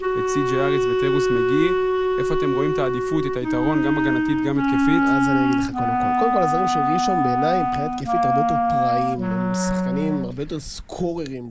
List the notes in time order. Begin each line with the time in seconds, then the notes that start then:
0.00 F#4
3.40 D#4
4.54 C#4
5.72 B3
8.05 A#3
9.16 F#3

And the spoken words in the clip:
את סי.ג'י האריס וטרוס מגי. איפה אתם רואים את העדיפות, את היתרון, גם הגנתית, גם התקפית? אז אני אגיד לך קודם כל. קודם כל, הזרים של ראשון בעיניי, מבחינה התקפית, הרבה יותר פראיים. הם שחקנים הרבה יותר סקוררים.